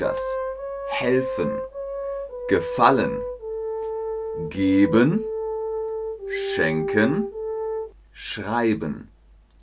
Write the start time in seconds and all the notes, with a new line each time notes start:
0.00 C5
0.56 C#5
1.12 C5
1.71 C#5
2.29 B4
3.39 A4
4.54 B4
5.07 A4
6.18 G4
7.31 A4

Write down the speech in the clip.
das. Helfen. Gefallen. Geben. Schenken. Schreiben.